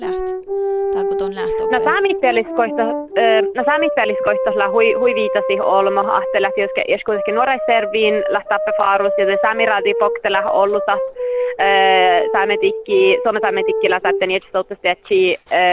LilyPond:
\new Staff \with { instrumentName = "horn" } { \time 4/4 \tempo 4 = 135 fis'4 g'2 a'4~ | a'8 g'8 f'8 e'8 d'4 g'4 | d''4 c''2.~ | c''1 |
d''4 dis''4 d''4 dis''4 | d''4. c''8 ais'4 dis''4 | d''8 c''8 b'4 a'2~ | a'4 b'4 a'4. g'8 | }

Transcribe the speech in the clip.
läht tai kun on lähtöopea? No saamispeliskoista, no saamispeliskoista hui, hui viitasi olmo, ahtella, jos joskus ehkä nuoraiserviin lähtäpä faarus, ja se saamiradi poktela ollusat, saametikki, Suomen saametikki lähtätten jätstouttastetsi